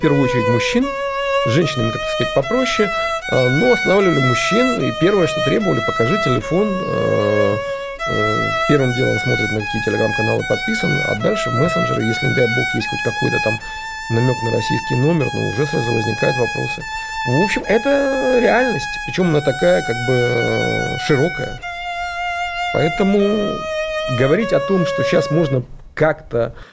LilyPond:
\new Staff \with { instrumentName = "violin" } { \time 4/4 \tempo 4 = 75 b'4 cis''4 dis''4 e''4 | fis''4 e''4 dis''4 e''4 | cis''2 e''4 fis''4 | gis''4 fis''4 e''4 fis''4 |
gis''4 a''2 gis''4~ | gis''4 a''4 gis''2 | fis''2. f''4~ | f''4 dis''4. cis''4. | }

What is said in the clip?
первую очередь мужчин, с женщинами, как сказать, попроще, э, но останавливали мужчин, и первое, что требовали, покажи телефон, Первым делом смотрят, на какие телеграм-каналы подписан, а дальше мессенджеры, если, не дай бог, есть хоть какой-то там намек на российский номер, но уже сразу возникают вопросы. В общем, это реальность, причем она такая как бы широкая. Поэтому говорить о том, что сейчас можно как-то